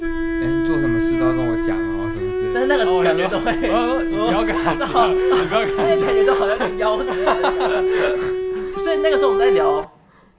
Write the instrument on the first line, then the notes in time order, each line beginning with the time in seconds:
viola
0.00 E4
2.17 F#4
3.32 E4
4.89 F#4
5.48 G4
6.60 F#4
8.73 G4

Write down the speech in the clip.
：“哎、欸，你做什么事都要跟我讲哦，什么之类。”但是那个感觉都会，哦、你不要跟他 讲，哦、你不要跟他讲，那个感觉都好像有点要挟的感觉。所以那个时候我们在聊。